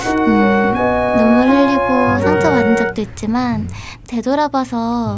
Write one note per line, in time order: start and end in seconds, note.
0.00 0.39 D#4
0.00 1.46 F#4
0.00 0.77 A#4
0.00 0.73 F#5
0.39 0.75 C#4
0.74 1.48 B3
0.74 1.48 D#5
0.74 2.20 G#5
1.46 2.21 C#4
1.46 2.19 F4
1.46 2.94 C#5
2.20 2.94 F#3
2.20 2.93 A#4
2.20 2.95 F#5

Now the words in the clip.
음, 눈물 흘리고 음. 상처받은 적도 있지만 되돌아봐서